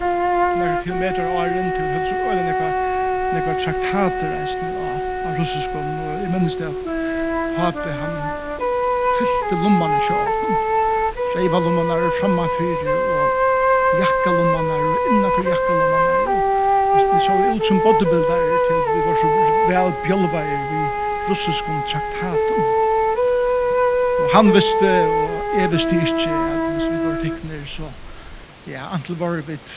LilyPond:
\new Staff \with { instrumentName = "flute" } { \time 4/4 \tempo 4 = 70 f'4 fis'2.~ | fis'1 | e'4 d'4 b'4 gis'4 | a'4 b'2 c''4~ |
c''4 b'4 c''4 g'4~ | g'8 a'8 b'4 a'4 gis'4~ | gis'2 a'4 b'4~ | b'8 a'4 gis'8 e'2 | }